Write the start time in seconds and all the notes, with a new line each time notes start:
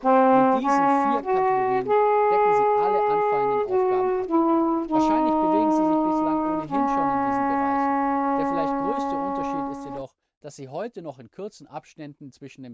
0.02 C4
0.60 C#4
1.22 F#4
1.85 G#4
3.65 F#4
4.26 E4
4.86 D#4
6.65 C#4